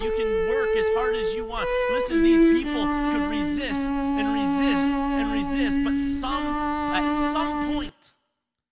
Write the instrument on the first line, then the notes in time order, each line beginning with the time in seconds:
viola
0.00 A4
1.57 B4
2.10 E4
2.63 D4
3.67 C#4
6.29 D4